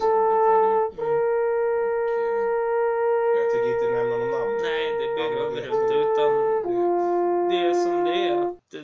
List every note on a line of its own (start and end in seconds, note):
0.00 0.93 A4
0.98 5.69 A#4
5.69 6.64 A4
6.64 8.55 F4